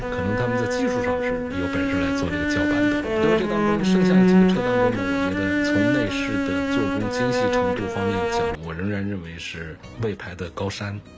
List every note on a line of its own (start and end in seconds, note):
0.00 1.51 B3
1.51 2.27 C#4
2.29 3.03 D4
3.03 3.41 A3
3.41 3.79 G#3
3.80 4.55 F#3
4.55 4.93 B3
4.95 5.32 C#4
5.32 6.07 D4
6.07 7.01 C#4
7.01 7.77 B3
7.78 8.54 A#3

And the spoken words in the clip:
可能他们在技术上是有本事来做这个叫板的。那么这当中剩下的几个车当中呢，我觉得从内饰的做工精细程度方面讲，我仍然认为是魏牌的高山。